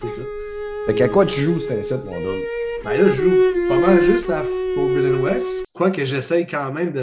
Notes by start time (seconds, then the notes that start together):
0.01 G#4
2.11 A#4
2.84 G#4
3.18 F#4
3.52 F4
4.23 F#4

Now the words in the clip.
c'est tout. Fait qu'à quoi tu joues, c'est un set, mon Doom? Ben là, je joue pas mal juste à Forbidden West, quoique j'essaye quand même de